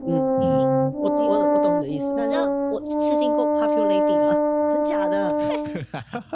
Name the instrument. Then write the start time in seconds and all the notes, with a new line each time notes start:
horn
0.00 C4
0.92 D4
1.87 C#4
2.79 D4